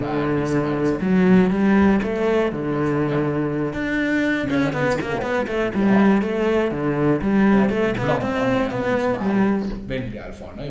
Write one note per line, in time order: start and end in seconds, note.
0.00 0.99 D3
1.01 1.50 F#3
1.50 2.00 G3
2.02 2.52 A3
2.52 3.73 D3
3.73 4.47 D4
4.50 4.73 C#4
4.73 4.97 B3
5.01 5.21 A#3
5.21 5.46 B3
5.47 5.72 A3
5.74 6.22 G3
6.22 6.71 A3
6.71 7.21 D3
7.21 7.69 G3
7.69 7.94 A3
7.97 8.21 B3
8.21 8.70 C4
8.70 9.19 B3
9.19 9.69 G3